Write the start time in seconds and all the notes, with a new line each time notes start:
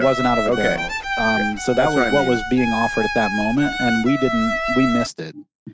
0.00 E5
0.52 F#5
0.77 G5
0.89 A5
1.03 G5
1.56 F#5
2.56 G#5
3.57 F#5
4.05 E5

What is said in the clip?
It wasn't out of a Okay. barrel. Um, so that That's was what what, mean. was being offered at that moment, and we didn't. We missed it.